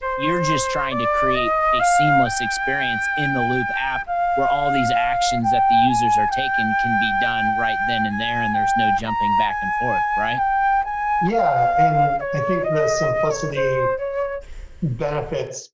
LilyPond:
\new Staff \with { instrumentName = "flute" } { \time 4/4 \tempo 4 = 133 c''2 d''4 dis''4 | f''4 g''2.~ | g''4 f''2. | g''4 gis''4 g''2~ |
g''2 gis''4 g''4 | ais''4 gis''2 g''4 | gis''4 f''2 cis''4 | dis''4. cis''8 c''4 cis''4 | }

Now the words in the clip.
you're just trying to create a seamless experience in the Loop app where all these actions that the users are taking can be done right then and there and there's no jumping back and forth right? Yeah and i think the simplicity benefits